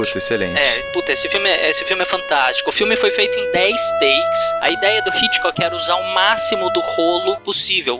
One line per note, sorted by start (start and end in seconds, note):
0.00 2.74 C#5
2.79 3.70 B4
3.70 4.61 E5
4.61 5.53 F#5
5.54 7.38 E5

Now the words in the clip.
Puta, excelente. É, puta, esse filme, é- esse filme é fantástico. O filme foi feito em 10 takes. A ideia do Hitchcock era usar o máximo do rolo possível.